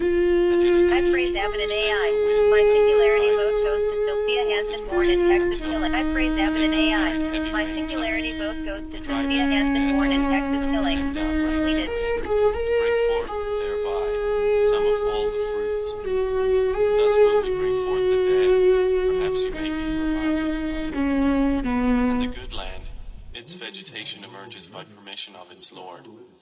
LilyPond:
\new Staff \with { instrumentName = "viola" } { \time 4/4 \tempo 4 = 86 f'2 gis'2~ | gis'2. f'4 | dis'1~ | dis'4 cis'2. |
dis'4 ais'8 gis'8 ais'4 gis'4~ | gis'2. fis'4 | gis'4 fis'2. | dis'2 cis'4 b4 | }